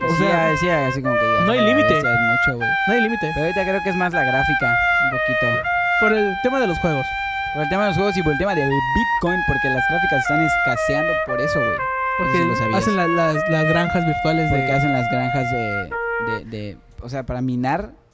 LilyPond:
\new Staff \with { instrumentName = "trumpet" } { \time 4/4 \tempo 4 = 117 c''2 d''4 dis''4 | f''4 g''4 gis''2 | g''4 f''4 dis''4 f''4 | g''1~ |
g''8 gis''8 ais''4 gis''4 g''4 | f''4 dis''4 d''4 c''4~ | c''4 cis''4 dis''4 f''4~ | f''2. ais'4 | }